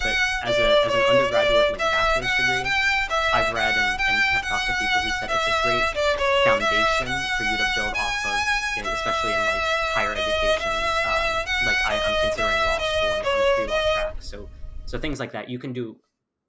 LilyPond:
\new Staff \with { instrumentName = "violin" } { \time 4/4 \tempo 4 = 136 fis''4 d''4 cis''4 d''4 | e''4 fis''4 g''4 e''4 | fis''4 g''4 fis''2 | e''4. d''8 cis''4 e''4 |
fis''2 gis''2 | e''2. dis''4 | e''2 fis''4 dis''4 | e''4 dis''4 cis''4 dis''4 | }